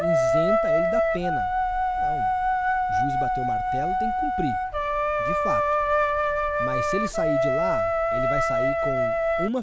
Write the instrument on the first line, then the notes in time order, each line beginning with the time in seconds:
flute
0.00 E5
1.17 F#5
4.72 D5
7.13 E5